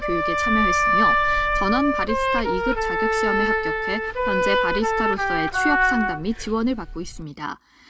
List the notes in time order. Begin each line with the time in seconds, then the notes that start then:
0.00 D5
2.07 C5
2.44 A#4
2.75 A4
4.15 B4
4.81 A4
5.16 G4
5.52 F#4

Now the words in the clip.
교육에 참여했으며 전원 바리스타 2급 자격 시험에 합격해 현재 바리스타로서의 취업 상담 및 지원을 받고 있습니다.